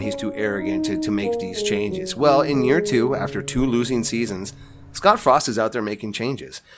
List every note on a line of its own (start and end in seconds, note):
0.00 0.58 C#4
0.58 1.21 D#4
1.23 1.54 A#3
1.54 1.86 G#3
1.89 2.19 F#3
2.19 2.51 D#3
2.51 3.14 G#3
3.14 4.41 C#3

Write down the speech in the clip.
He's too arrogant to, to make these changes. Well, in year two, after two losing seasons, Scott Frost is out there making changes.